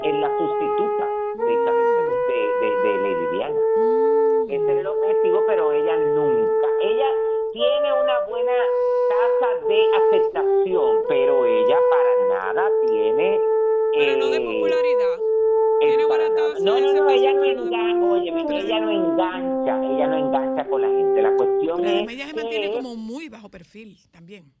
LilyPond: \new Staff \with { instrumentName = "horn" } { \time 4/4 \tempo 4 = 87 gis'2 ais'4 b'4~ | b'4 a'4. gis'8 a'4~ | a'2. d''4 | b'2 a'4 g'8 a'8 |
b'2 a'2~ | a'4 b'4 a'2 | g'4. f'4 e'16 d'16 e'4 | c'2 g'4. f'8 | }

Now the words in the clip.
en la sustituta de Isabel II, de, de, de Lady Diana. Mm. Ese era el objetivo, pero ella nunca. Ella tiene una buena tasa de aceptación, pero ella para nada tiene. Pero no de eh, popularidad. Tiene buena tasa No, de no, no, ella no engancha, óyeme, Pero ella no engancha, ella no engancha con la gente. La cuestión Pero es ella se mantiene como muy bajo perfil también.